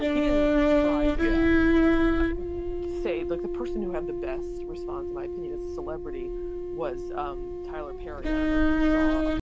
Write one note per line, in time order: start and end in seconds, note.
0.00 1.18 D4
1.18 2.33 E4
2.33 8.21 F4
8.24 9.40 D#4